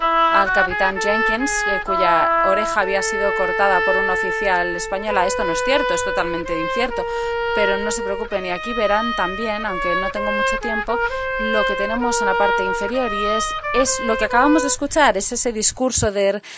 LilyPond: \new Staff \with { instrumentName = "oboe" } { \time 4/4 \tempo 4 = 130 e'4 fis'8 gis'8 a'4 gis'4 | e'2 a'2~ | a'2. b'4~ | b'2 c''4 ais'4~ |
ais'2 dis''2~ | dis''4 cis''4 c''4 gis'8 ais'8 | c''2 ais'2 | dis''4. d''8 c''4 b'4 | }